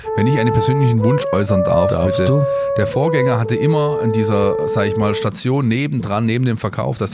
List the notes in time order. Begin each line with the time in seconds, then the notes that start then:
0.03 A4
0.99 B4
1.18 C#5
1.47 D5
1.95 C#5
2.91 B4
3.41 A4